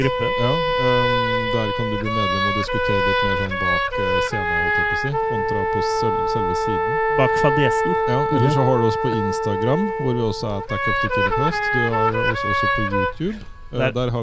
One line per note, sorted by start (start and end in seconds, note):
0.01 2.04 B4
2.04 2.66 C#5
2.67 3.49 B4
3.49 3.90 C#5
3.91 4.31 B4
4.31 5.12 G#4
5.12 10.66 A4
10.68 11.09 C#5
11.09 11.30 B4
11.30 11.50 A4
11.51 11.91 G#4
11.91 12.11 A4
12.13 12.33 B4
12.33 12.91 C#5
12.91 13.11 B4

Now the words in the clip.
gruppe. Ja, um, Der kan du bli medlem og diskutere litt mer sånn bak scenen, holdt jeg på å si, kontra på selve siden. Bak fadesen. Ja, Eller så har du oss på Instagram, hvor vi også er Attack of the Killercast. Du har oss også på YouTube. Eh, Der- der har